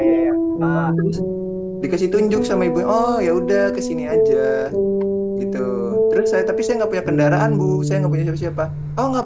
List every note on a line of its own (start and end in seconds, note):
0.00 0.55 E4
0.55 1.13 E3
1.15 2.33 F#3
2.34 4.09 B3
4.09 4.67 A3
4.71 5.89 G3
5.89 7.05 A3
7.05 8.22 D3